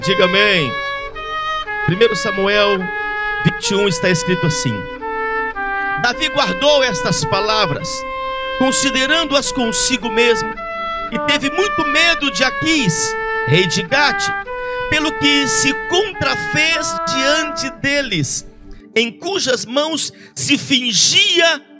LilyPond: \new Staff \with { instrumentName = "oboe" } { \time 4/4 \tempo 4 = 108 c''4 cis''4 dis''4 gis'8 cis''8~ | cis''8 c''8 gis'4. ais'8 b'4~ | b'4 a'4 g'4 c''4 | b'4 a'8 b'8 c''2~ |
c''4 b'4 a'4 e''4 | d'8 d''4. cis''4 a'4~ | a'4 g'4 b'4 a'4~ | a'4 gis'4 e'2 | }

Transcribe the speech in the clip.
Diga amém. 1 Samuel 21 está escrito assim: Davi guardou estas palavras, considerando-as consigo mesmo, e teve muito medo de Aquis, rei de Gate, pelo que se contrafez diante deles, em cujas mãos se fingia